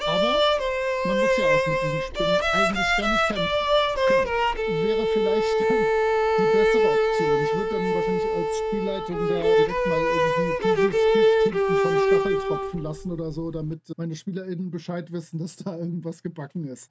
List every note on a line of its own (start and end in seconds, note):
0.00 0.58 D5
0.58 2.10 C5
2.15 2.41 D5
2.41 2.71 E5
2.75 3.01 F5
3.01 3.32 E5
3.35 3.95 D5
3.95 4.25 C5
4.25 4.55 A#4
4.56 9.10 A4
9.10 9.40 G#4
9.42 9.69 A4
9.69 10.60 B4
10.61 10.75 A4
10.75 10.91 G4
10.91 11.52 A4
11.52 12.73 G4